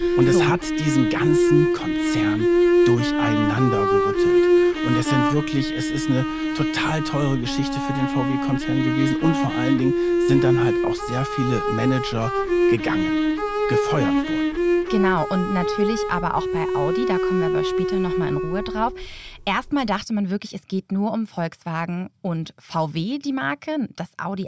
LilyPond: \new Staff \with { instrumentName = "viola" } { \time 4/4 \tempo 4 = 101 f'4 dis'4 f'4 dis'4 | f'4 d'4 g'4 f'4 | dis'8 d'8 dis'2.~ | dis'8 cis'2 dis'4 cis'8 |
dis'8 f'2 gis'4.~ | gis'8 g'8 f'8 dis'4 gis'4 cis'8 | dis'8 f'8 fis'8 gis'2 fis'8~ | fis'1 | }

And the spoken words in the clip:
Und so. es hat diesen ganzen Konzern durcheinander gerüttelt. Und es sind wirklich, es ist eine total teure Geschichte für den VW-Konzern gewesen. Und vor allen Dingen sind dann halt auch sehr viele Manager gegangen, gefeuert worden. Genau, und natürlich aber auch bei Audi, da kommen wir aber später nochmal in Ruhe drauf. Erstmal dachte man wirklich, es geht nur um Volkswagen und VW, die Marke, dass Audi